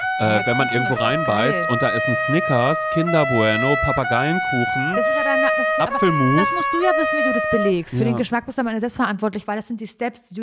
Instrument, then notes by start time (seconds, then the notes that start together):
trumpet
0.00 F#5
0.95 D#5
3.05 E5
4.03 F#5
4.93 D#5
5.89 C#5
6.80 D#5